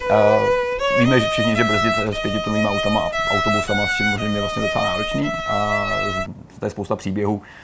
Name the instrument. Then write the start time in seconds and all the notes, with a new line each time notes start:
violin
0.00 B4
0.78 C#5
1.04 D#5
1.54 E5
2.11 D#5
3.12 E5
3.67 F#5
4.17 D#5
5.23 E5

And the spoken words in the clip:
Uh, Víme že všichni, že brzdit s pětitunovými autama a autobusama, s čím možná je vlastně docela náročný. A to je spousta příběhů,